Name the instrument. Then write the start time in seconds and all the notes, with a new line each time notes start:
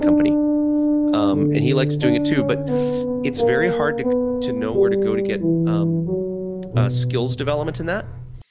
tuba
0.00 D4
1.32 D3
2.01 D4
2.34 C#4
2.68 B3
3.38 A#3
4.03 B3
4.73 G3
5.40 E3
6.06 F#3
6.74 B2